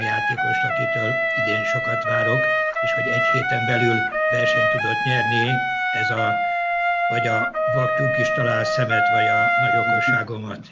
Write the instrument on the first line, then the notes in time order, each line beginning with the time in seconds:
trumpet
0.00 G#5
0.37 F#5
0.69 E5
2.04 D#5
2.74 E5
3.41 F#5
4.11 D#5
4.78 G#5
5.47 F#5
6.16 F5
7.53 D#5
8.89 F5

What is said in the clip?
játékost, akitől idén sokat várok, és hogy egy héten belül versenyt tudott nyerni, ez a vagy a vaktyúk is talál szemet, vagy a nagy okosságomat